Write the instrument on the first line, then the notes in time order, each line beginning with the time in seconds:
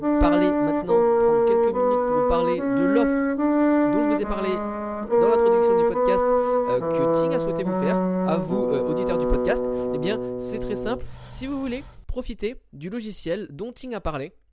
bassoon
0.00 D4
0.87 A#3
1.72 B3
2.56 C#4
3.36 D4
4.22 G#3
5.09 A#3
5.92 B3
6.79 E3
7.64 F#3
8.46 B2